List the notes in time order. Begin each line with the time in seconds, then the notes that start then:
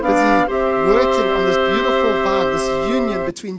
0.00 B3 D4 D5 F5
0.47 C4 G4 C5 E5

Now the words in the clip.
busy working on this beautiful vine, this union between